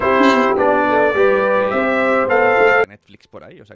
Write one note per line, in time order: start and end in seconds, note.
0.00 0.54 C4
0.00 0.56 E4
0.00 0.87 G4
0.00 0.57 C5
0.56 1.13 B3
0.56 1.14 D4
0.56 1.69 D5
0.88 1.16 A4
1.13 1.70 G3
1.13 2.28 G4
1.13 1.72 B4
1.69 2.27 C4
1.69 2.84 C5
1.69 2.27 E5
2.27 2.56 B3
2.27 2.84 A4
2.27 2.84 F5
2.58 2.84 A3